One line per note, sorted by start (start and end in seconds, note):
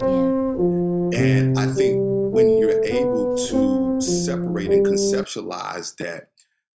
0.00 0.57 C4
0.57 1.15 F3
1.17 1.74 C3
1.74 2.31 G3
2.31 2.90 A3
2.90 3.48 B3
3.52 4.06 C4
4.06 4.64 F3
4.67 5.23 G3